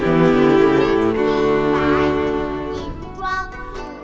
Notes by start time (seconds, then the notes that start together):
0.00 E3 B3 E4 G4
0.32 D3
0.58 C#3 A3
0.88 A2
1.15 D3 D4 F#4